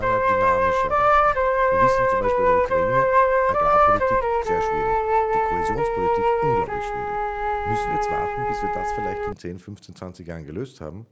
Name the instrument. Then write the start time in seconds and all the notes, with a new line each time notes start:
flute
0.01 C5
0.89 D5
1.34 C5
2.22 B4
2.69 C5
3.53 D5
3.99 C5
4.21 A#4
4.45 A4
5.77 A#4
6.67 G#4